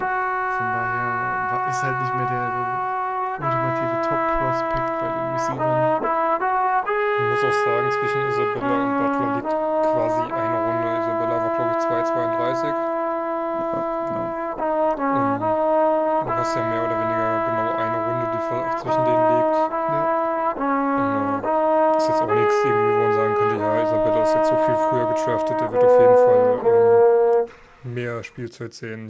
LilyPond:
\new Staff \with { instrumentName = "trombone" } { \time 4/4 \tempo 4 = 70 fis'1 | e'2~ e'8 dis'8 e'8 fis'8 | gis'2 cis'4 dis'4 | e'1~ |
e'4 dis'8 cis'8 dis'4 e'4~ | e'2 dis'4 e'4 | cis'4 dis'4 gis'4. dis'8~ | dis'2 b4 ais4 | }